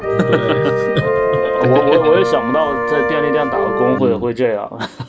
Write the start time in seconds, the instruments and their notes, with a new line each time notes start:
0.00 tuba G3, trombone G4, horn A#4, trumpet D#5
1.00 tuba A3, trombone F4, horn C5
1.99 tuba A#3, horn A#4, trumpet D5
3.51 tuba G3, horn A4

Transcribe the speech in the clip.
对，我我 我也想不到在便利店打个工会会这样。